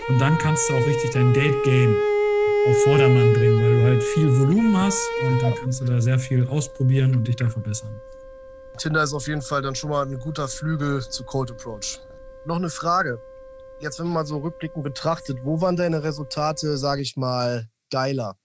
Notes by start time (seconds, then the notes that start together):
0.00 A#4
1.13 G#4
4.56 A#4
5.64 C5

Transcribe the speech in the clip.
Und dann kannst du auch richtig dein Date-Game auf Vordermann bringen, weil du halt viel Volumen hast und dann kannst du da sehr viel ausprobieren und dich da verbessern. Tinder ist auf jeden Fall dann schon mal ein guter Flügel zu Cold Approach. Noch eine Frage. Jetzt, wenn man mal so rückblickend betrachtet, wo waren deine Resultate, sage ich mal, geiler?